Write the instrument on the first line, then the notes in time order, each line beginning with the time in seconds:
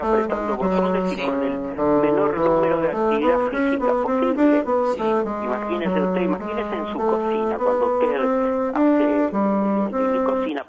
bassoon
0.02 A3
0.28 G#3
0.60 F#3
1.15 C#3
1.76 D3
2.35 E3
2.91 A3
3.20 B3
3.51 C#4
3.79 B3
4.06 C4
4.35 D4
4.64 B3
4.98 A3
5.24 G#3
5.83 F#3
6.39 G#3
6.96 A3
7.57 B3
8.16 C4
8.74 D4
9.32 G3
9.91 C4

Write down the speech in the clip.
apretando botones y con el menor número de actividad física posible. Imagínese usted, imagínese en su cocina, cuando usted hace, le, cocina